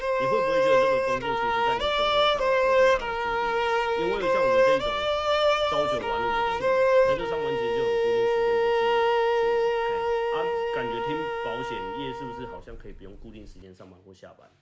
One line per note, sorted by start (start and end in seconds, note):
0.00 1.20 C5
1.20 1.79 A#4
1.79 2.39 D5
2.39 2.99 C5
2.99 4.19 A#4
4.21 4.79 C5
4.79 5.99 D5
6.02 6.60 A#4
6.60 7.18 C5
7.18 12.58 A#4